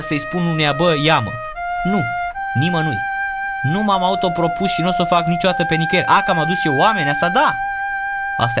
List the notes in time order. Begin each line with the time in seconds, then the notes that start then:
0.00 D#5
1.54 F5
2.33 G5
3.91 F5
5.46 G5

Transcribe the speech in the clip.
să-i spun uneia, bă, ia mă, Nu, nimănui. Nu m-am autopropus și nu o să o fac niciodată pe nicăieri. A, că am adus eu oameni, asta da. Asta